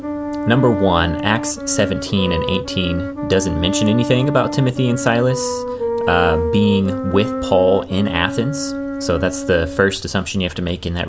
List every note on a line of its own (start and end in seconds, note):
0.00 1.54 D4
1.54 2.07 C#4
2.13 2.63 B3
2.63 3.14 C#4
3.14 4.72 D4
4.74 5.25 C#4
5.25 5.78 B3
5.78 6.82 A#3
6.82 7.86 C4
7.86 9.97 C#4